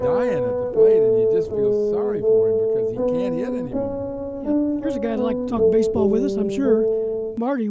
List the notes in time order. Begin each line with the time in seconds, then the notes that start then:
0.00 B3
0.73 A3
1.48 G#3
2.21 A3
2.96 B3
3.72 C#4
4.45 D4
4.80 C#4
5.15 B3
5.57 A3
5.94 G3
6.63 A3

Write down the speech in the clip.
dying at the plate, and you just feel sorry for him because he can't hit anymore. Yep. Here's a guy that'd like to talk baseball with us, I'm sure. Marty